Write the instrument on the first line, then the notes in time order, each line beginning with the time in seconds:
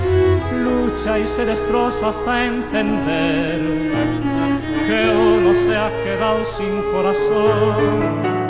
viola
0.00 F#4
0.40 G#4
2.70 C#4
3.47 D#4
4.21 C#4
4.62 D#4
4.99 F4
5.77 A#4
6.52 G#4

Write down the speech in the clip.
lucha y se destroza hasta entender que uno se ha quedado sin corazón.